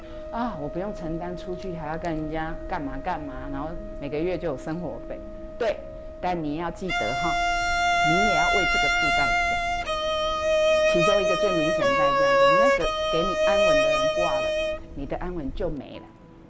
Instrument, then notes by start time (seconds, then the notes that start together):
violin
0.00 D#5
6.88 F5
9.85 D#5
11.81 C#5
12.80 D#5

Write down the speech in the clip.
啊，我不用承担出去还要跟人家干嘛干嘛，然后每个月就有生活费，对，但你要记得哈，你也要为这个付代价。其中一个最明显的代价就是那个给你安稳的人挂了，你的安稳就没了，